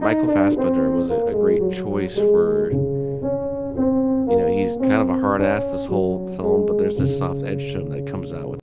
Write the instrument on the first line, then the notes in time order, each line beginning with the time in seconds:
tuba
0.01 D#4
0.27 D4
0.57 C4
1.09 A#3
1.32 G#3
1.59 F#3
2.16 G#3
2.71 C#3
3.21 C#4
3.76 C4
4.27 A#3
4.79 C4
5.38 C#4
5.89 F#3
6.42 G#3
6.98 C#3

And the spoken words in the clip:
Michael Fassbender was a, a great choice for, you know, he's kind of a hard ass this whole film, but there's this soft edge to him that comes out with